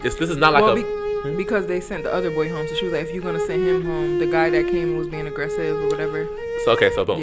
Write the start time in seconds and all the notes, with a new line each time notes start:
0.00 G#4
1.92 A#4
3.21 G#4
3.49 F#4
3.82 F4
5.12 G#4
6.37 A#4